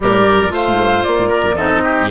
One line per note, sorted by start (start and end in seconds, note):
0.00 0.50 G3
0.00 0.49 G4
0.00 0.53 A#4
0.00 0.54 D5
0.49 1.02 A3
0.49 1.53 F4
0.49 1.28 C5
0.49 1.03 F5
1.03 1.57 A#3
1.03 1.55 D5
1.28 1.55 A#4
1.55 2.10 C4
1.55 2.10 D#4
1.55 1.82 A4
1.55 2.08 D#5
1.83 2.09 G4